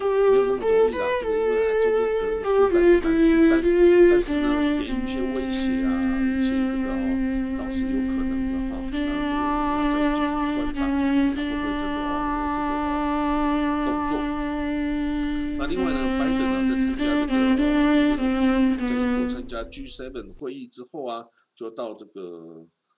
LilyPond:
\new Staff \with { instrumentName = "viola" } { \time 4/4 \tempo 4 = 99 g'4 a'8 b'8 a'2 | g'8 f'8 e'4 f'4 d'4 | c'1~ | c'2~ c'8. d'4~ d'16~ |
d'4.~ d'16 cis'4 d'4~ d'16~ | d'1~ | d'2 c'2 | d'8 c'8 d'4 c'4 b4 | }